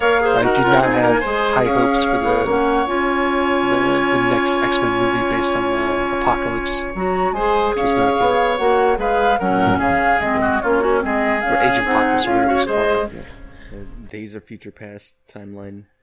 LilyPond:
<<
  \new Staff \with { instrumentName = "flute" } { \time 4/4 \tempo 4 = 147 f''4 fis''4 gis''2 | f''2 fis''4 gis''4~ | gis''1~ | gis''1~ |
gis''4 ais''4 gis''4 f''4~ | f''4 fis''4 f''4 fis''4 | f''4 dis''4 cis''4 dis''4 | f''4 fis''4 f''4 dis''4 | }
  \new Staff \with { instrumentName = "oboe" } { \time 4/4 cis''8 c''8 ais'4 gis'8 ais'8 c''4 | cis''1~ | cis''1~ | cis''1~ |
cis''2 c''4 cis''4~ | cis''2 b'4 ais'4 | gis'4. fis'8 f'8 cis'8 gis'4~ | gis'2~ gis'8 cis''8 c''4 | }
  \new Staff \with { instrumentName = "clarinet" } { \time 4/4 ais'8 gis'8 fis'8 f'8 dis'4 gis'4~ | gis'2 cis'4 f'4~ | f'1~ | f'1~ |
f'4 fis'4 gis'2~ | gis'4 fis'4 gis'4 cis'4~ | cis'4 c'4 cis'8 fis'8 c'4 | cis'4 dis'4 f'8 fis'8 gis'4 | }
  \new Staff \with { instrumentName = "bassoon" } { \time 4/4 ais4 dis'8 cis'8 c'8 ais8 gis4 | cis'4. b8 ais4 cis'4~ | cis'1~ | cis'1~ |
cis'4 fis4 gis4 cis'4 | b4 ais4 gis4 fis4 | cis4 gis4 ais4 gis4 | cis'4 c'4 cis'4 gis4 | }
>>